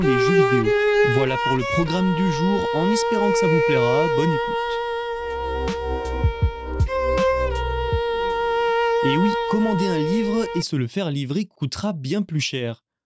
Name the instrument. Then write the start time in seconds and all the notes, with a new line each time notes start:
violin
0.02 G4
0.63 G#4
1.27 A#4
1.59 C#5
1.85 A#4
6.87 C5
7.50 A#4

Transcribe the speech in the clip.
les jeux vidéo. Voilà pour le programme du jour, en espérant que ça vous plaira, bonne écoute. Et oui, commander un livre et se le faire livrer coûtera bien plus cher.